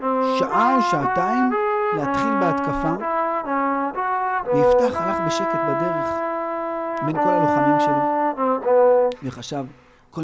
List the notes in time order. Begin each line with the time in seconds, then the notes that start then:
0.00 C4
0.50 F4
1.01 F#4
1.50 G#4
2.01 C#4
3.00 E4
3.44 C#4
3.95 F#4
4.44 B3
4.92 E4
7.15 D4
8.35 C4
8.64 B3